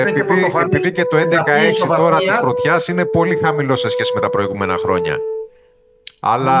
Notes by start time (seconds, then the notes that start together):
0.00 A4
0.22 G4
0.49 F#4
0.93 B4
1.42 A4
1.87 C#5
2.29 B4
2.88 A4
3.68 B4
4.58 A4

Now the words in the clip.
Επειδή, και επειδή και το 11-6 τώρα της πρωτιάς είναι πολύ χαμηλός σε σχέση με τα προηγούμενα χρόνια. Αλλά...